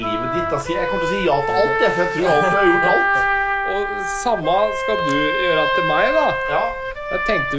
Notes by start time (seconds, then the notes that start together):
0.00 E4
0.65 B4
1.30 A4
2.23 G4
4.43 C5
6.94 D5